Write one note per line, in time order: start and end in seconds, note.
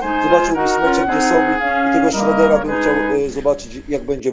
0.00 0.55 G#3
0.00 0.26 D#4
0.00 0.53 C5
0.00 0.54 G#5
0.26 0.52 F4
0.53 0.81 D#4
0.53 0.81 F#4
0.53 1.06 A#4
0.53 1.59 F#5
0.82 1.07 C#4
0.82 1.06 F4
1.06 1.60 C4
1.06 1.59 D#4
1.06 2.12 G#4
1.59 2.12 C#4
1.59 2.14 C#4
1.59 2.12 F5
2.12 2.62 G3
2.12 2.67 A#3
2.12 2.64 A#4
2.12 2.51 D#5
2.52 2.65 C#5
2.62 3.15 G#3
2.62 3.20 D#4
2.62 3.20 G#4
2.62 3.19 B4